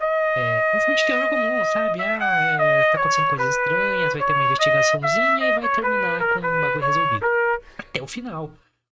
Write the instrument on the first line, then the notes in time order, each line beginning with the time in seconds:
trumpet
0.00 D#5
1.98 E5
2.19 F#5
2.58 D#5
2.96 C#5
3.38 B4
4.19 C#5
4.58 D#5
5.02 E5
5.39 D#5
5.62 C#5
5.82 B4
6.19 A#4
6.42 B4
6.80 C#5
7.21 A#4